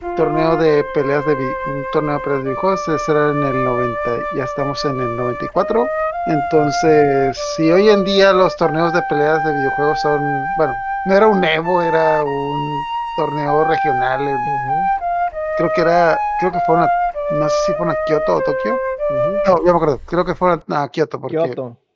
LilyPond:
\new Staff \with { instrumentName = "flute" } { \time 4/4 \tempo 4 = 98 f'4 c''2. | d''1~ | d''4 dis''4 f''2 | d''2 g''2~ |
g''2. a''4 | ais''2 g''4 gis''4 | g''8 f''8 dis''4 gis''4 f''4 | d''4 dis''4 c''4 d''4 | }